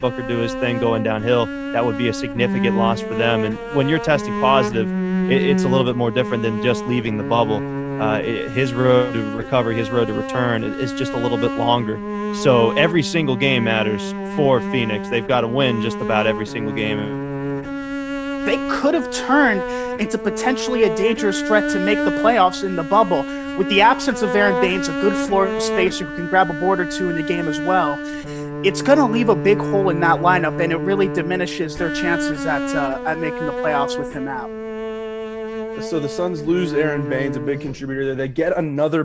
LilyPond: \new Staff \with { instrumentName = "cello" } { \time 4/4 \tempo 4 = 51 c'4 cis'4 g8 a8 ais8 gis8 | fis4 gis4 cis4 cis'4 | c'4 cis'4 gis4 g4~ | g4 gis4 cis4 cis'4 |
b4 a4 d'4 cis'4~ | cis'8 b8 cis'8 a8 d'2 | d2. d'8 cis'8 | b4 a2 d4 | }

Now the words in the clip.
Booker do his thing going downhill. That would be a significant loss for them. And when you're testing positive, it, it's a little bit more different than just leaving the bubble. Uh, it, his road to recovery, his road to return is just a little bit longer. So every single game matters for Phoenix. They've got to win just about every single game they could have turned into potentially a dangerous threat to make the playoffs in the bubble. With the absence of Aron Baynes, a good floor spacer who can grab a board or two in the game as well, it's going to leave a big hole in that lineup, and it really diminishes their chances at uh, at making the playoffs with him out. So the Suns lose Aron Baynes, a big contributor there. They get another